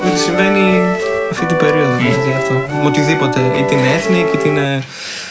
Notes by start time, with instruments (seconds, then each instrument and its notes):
0.00 tuba D4, trombone F#4, horn A4, trumpet F#5
0.17 trombone G4
0.31 trombone A4, horn D5
0.67 tuba A3, trumpet E5
0.99 trombone G4, horn C#5
1.35 tuba B3, trombone F#4, horn B4, trumpet D5
2.01 tuba C#4, trombone E4, horn A4, trumpet E5
2.33 horn G4
2.68 tuba D4, trombone D4, horn F#4, trumpet F#5
3.36 tuba G3, horn B4, trumpet E5
4.00 tuba A3, trombone C#4, horn A4
4.34 horn G4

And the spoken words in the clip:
ότι συμβαίνει αυτή την περίοδο. Δηλαδή αυτό. Με οτιδήποτε. Είτε είναι ethnic, είτε είναι